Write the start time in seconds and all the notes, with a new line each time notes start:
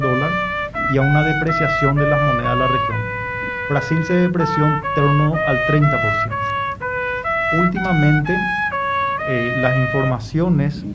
0.00 D5
0.73 E5
0.99 F#5
1.47 E5
1.96 D5
2.42 C#5
2.90 B4
4.38 A4
4.82 C#5
5.32 D#5
5.80 E5
6.29 C#5
6.80 B4
7.23 E5
7.75 F#5
8.24 G#5
8.71 C#5
9.18 D#5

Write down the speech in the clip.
dólar y a una depreciación de las monedas de la región. Brasil se depreció en torno al 30%. Últimamente, eh, las informaciones